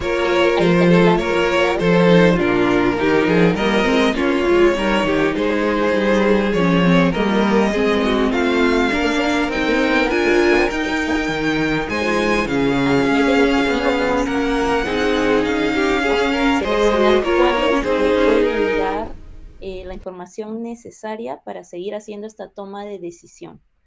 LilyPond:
<<
  \new Staff \with { instrumentName = "violin" } { \time 4/4 \tempo 4 = 101 cis''4 c''4 cis''4 c''4 | ais'2 dis''4 cis''4~ | cis''4 c''2 cis''4 | dis''2 f''2 |
g''4 gis''4 g''2 | gis''4 f''2. | fis''2 f''2 | dis''4 cis''4 c''4 ais'4 | }
  \new Staff \with { instrumentName = "violin" } { \time 4/4 ais'4. a'8 ais'4 a'4 | f'4 g'8 gis'8 ais'4 f'4 | ais'8 g'8 gis'2. | ais'4 gis'8 fis'8 f'4 ais'4~ |
ais'1 | c''4 gis'2. | ais'4 gis'4. g'8 gis'8 ais'8 | c''4 ais'4 gis'2 | }
  \new Staff \with { instrumentName = "viola" } { \time 4/4 f'2.~ f'8 dis'8 | d'4 dis'4 ais8 c'8 cis'8 f'8 | dis'2. cis'8 c'8 | ais4 c'2 d'4 |
dis'4 f'4 dis'2~ | dis'4 cis'2.~ | cis'4 dis'2 cis'4 | gis'8 fis'8 f'8 dis'16 cis'16 dis'2 | }
  \new Staff \with { instrumentName = "cello" } { \time 4/4 ais4 f4 ais4 f4 | ais,4 dis8 f8 g8 gis8 ais8 gis8 | g8 dis8 gis4 g4 f4 | g4 gis4 a4 ais4 |
c'4 d'4 dis'4 dis4 | gis4 cis4 cis'4 b4 | ais4 c'4 cis'2 | gis4 ais4 c'8 cis'8 dis'4 | }
>>